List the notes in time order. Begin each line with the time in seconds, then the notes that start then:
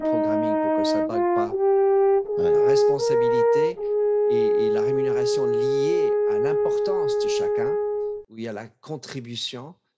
0.00 D#4
1.10 F4
1.49 G4
2.25 G#4
2.98 A#4
3.76 G#4